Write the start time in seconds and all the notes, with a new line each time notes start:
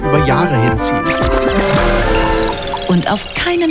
0.00 B3 G4 D5 G5
0.26 G3 F4 B4
0.49 A3 E4 C5
0.75 B3 D4 D5 F5
1.01 C4 E4 E5
1.17 F4
1.27 G4 C5
1.52 G3 D5
1.77 F4 B4
2.02 A3 E4 A4 C5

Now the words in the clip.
über Jahre hinziehen und auf keinen